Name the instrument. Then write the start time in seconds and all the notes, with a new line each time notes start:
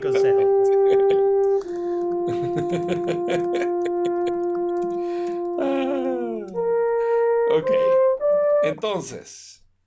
horn
0.00 G4
1.64 F4
6.54 A#4
7.62 C5
8.19 D5